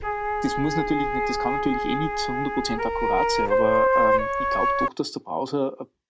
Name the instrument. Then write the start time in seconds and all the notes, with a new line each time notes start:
flute
0.02 G#4
2.77 A#4
3.49 C5
4.18 C#5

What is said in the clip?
das muss natürlich nicht, das kann natürlich eh nicht zu 100% akkurat sein, aber ähm, ich glaube doch, dass der Browser ein